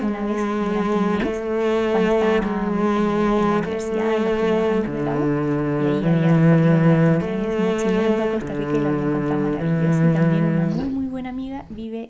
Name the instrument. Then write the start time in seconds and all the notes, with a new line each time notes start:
cello
0.00 G#3
1.22 A3
2.43 G#3
3.64 A3
4.86 D3
6.02 E3
7.20 A3
8.42 D3
9.59 E3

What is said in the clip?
una vez durante un mes cuando estaba eh, en la universidad, en los primeros años de la U. Y ahí había recorrido durante un mes mochileando Costa Rica y lo había encontrado maravilloso. Y también una muy, muy buena amiga vive